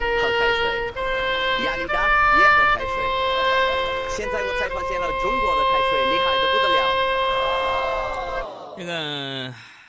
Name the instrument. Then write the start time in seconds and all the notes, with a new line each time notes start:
oboe
0.00 A#4
0.95 C5
1.87 D5
2.78 C5
4.21 B4
4.69 C5